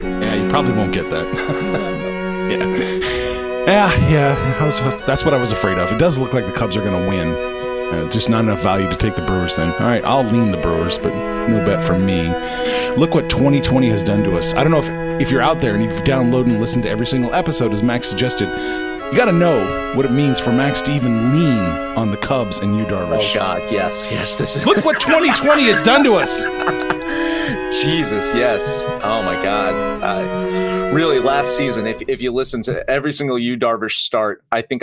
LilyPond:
<<
  \new Staff \with { instrumentName = "violin" } { \time 4/4 \tempo 4 = 60 fis'4 cis''2 dis''4 | e''4 fis''8 e''8 dis''2~ | dis''8 e''8 fis''4 dis''4 e''4 | fis''4 gis''2.~ |
gis''2 fis''4 e''4 | fis''4 e''4 dis''2~ | dis''4 e''4 fis''4 gis''4~ | gis''4 fis''8 e''8 dis''8 e''8 dis''4 | }
  \new Staff \with { instrumentName = "violin" } { \time 4/4 cis'4 fis'4 ais'4 b'4~ | b'4 cis''4 b'2~ | b'4 cis''4 b'2~ | b'1~ |
b'2. cis''4 | dis''4 cis''4 c''2~ | c''4 cis''4 b'2 | e''8 dis''8 cis''8 b'8 ais'4 b'4 | }
  \new Staff \with { instrumentName = "viola" } { \time 4/4 ais4 cis'4 fis'2 | gis'4 fis'2.~ | fis'2. e'4~ | e'8 dis'8 e'2.~ |
e'2 fis'4 gis'4 | a'4 gis'2.~ | gis'2 fis'4 e'8 fis'8 | gis'4 cis'4 fis'2 | }
  \new Staff \with { instrumentName = "cello" } { \time 4/4 fis4 ais4 fis4 b4 | ais8 gis8 ais4 b2~ | b4 ais4 b8 a8 gis8 e8 | b4 e2.~ |
e4 e'4 dis'4 cis'4 | c'4 cis'4 gis2~ | gis4 cis'8 dis'8 e'8 dis'8 e'8 dis'8 | cis'8 b8 ais8 gis8 fis4 b4 | }
>>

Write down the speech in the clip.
yeah, you probably won't get that. Yeah, no. Yeah. Yeah, yeah. I was that's what I was afraid of. It does look like the Cubs are going to win. Uh, just not enough value to take the Brewers then. All right, I'll lean the Brewers, but no bet for me. Look what 2020 has done to us. I don't know if if you're out there and you've downloaded and listened to every single episode as Max suggested, You got to know what it means for Max to even lean on the Cubs and you, Darvish. Oh. God, yes, yes. This is Look what 2020 has done to us. Jesus, yes. Oh my God. Uh, really, last season, if if you listen to every single Yu Darvish start, I think